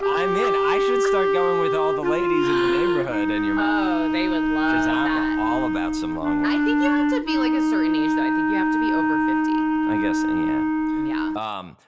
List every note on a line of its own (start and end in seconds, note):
0.00 2.02 G4
2.02 3.05 F4
3.08 6.19 D#4
6.20 7.23 D4
7.23 11.37 D#4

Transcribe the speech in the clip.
I'm in. I should start going with all the ladies in the neighborhood and your mom Oh, they would love because I'm that. all about some long walks. I think you have to be like a certain age, though. I think you have to be over 50. I guess. Yeah. Yeah. Um.